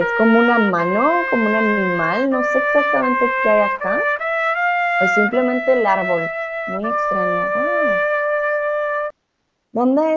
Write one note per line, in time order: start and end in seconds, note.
0.00 0.74 A#4
0.78 2.30 C5
2.31 3.02 D5
3.02 3.78 C5
3.79 4.17 D5
4.19 4.55 E5
4.55 5.31 F5
5.32 6.83 E5
6.83 9.10 D5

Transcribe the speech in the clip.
Es como una mano, como un animal. No sé exactamente qué hay acá. O simplemente el árbol. Muy extraño. Wow. ¿Dónde